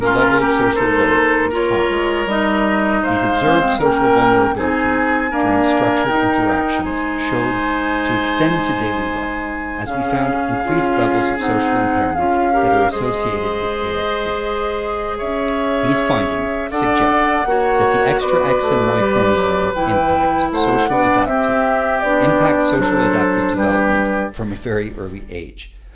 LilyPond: <<
  \new Staff \with { instrumentName = "flute" } { \time 4/4 \tempo 4 = 79 ais'4 c''4 cis''4 dis''4 | f''4 g''4 gis''2 | g''4 gis''2.~ | gis''4 f''2 fis''4 |
f''4 dis''2. | e''2 fis''2 | d''2 g''4 fis''4 | e''4 d''4 c''4 b'4 | }
  \new Staff \with { instrumentName = "oboe" } { \time 4/4 f'8 g'8 a'4 ais'2 | c''4 ais'4 gis'4 ais'4~ | ais'4 c''2.~ | c''4 gis'2.~ |
gis'8 ais'8 c''2. | cis''2 d''4 cis''4 | b'2. c''8 d''8 | g'2 a'4 g'4 | }
  \new Staff \with { instrumentName = "clarinet" } { \time 4/4 cis'4 dis'4 f'4 dis'4~ | dis'8 cis'16 c'16 cis'4 dis'4 ais4 | dis'1~ | dis'4 cis'4 f'4 dis'4 |
f'8 g'8 gis'2.~ | gis'2 a'4 fis'4~ | fis'4 g'4 e'4. d'8 | c'4 d'2. | }
  \new Staff \with { instrumentName = "bassoon" } { \time 4/4 ais2~ ais8 gis8 g4 | gis4 ais4 c'4 d'4 | dis'4 gis2.~ | gis4 cis4 cis'4 c'4 |
cis'4 gis2. | cis'2 d'4 ais4 | b8 a8 g8 fis8 e4 a8 b8 | c'4 b4 fis4 g4 | }
>>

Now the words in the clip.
the level of social load was high. These observed social vulnerabilities during structured interactions showed to extend to daily life as we found increased levels of social impairments that are associated with ASD. These findings suggest that the extra X and Y chromosome impact social adaptive impact social adaptive development from a very early age